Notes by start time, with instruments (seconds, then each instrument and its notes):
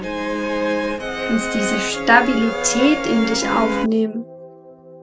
0.00 cello G#3, viola D#4, violin C5 G#5
0.98 cello C4, viola G#4, violin D#5 F#5
1.92 cello C#4, violin C#5 F5
2.44 cello B3
2.93 cello A#3, viola C#4
3.40 cello G#3, violin B4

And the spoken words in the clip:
Kannst diese Stabilität in dich aufnehmen,